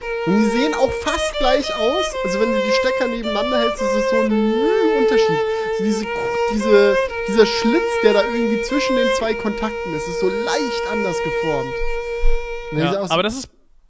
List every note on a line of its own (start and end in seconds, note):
0.01 1.04 A#4
1.04 1.31 D#5
1.33 1.59 D5
1.63 2.12 D#5
2.12 3.19 C5
3.23 3.76 D5
3.77 4.29 C5
4.29 6.02 A4
6.02 6.56 A#4
6.59 7.08 C5
7.08 8.68 A#4
8.68 9.22 C5
9.24 12.85 A#4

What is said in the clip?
Und die sehen auch fast gleich aus. Also wenn du die Stecker nebeneinander hältst, ist es so ein Müh-Unterschied. So diese, diese, dieser Schlitz, der da irgendwie zwischen den zwei Kontakten ist, ist so leicht anders geformt. Ja, aber das ist,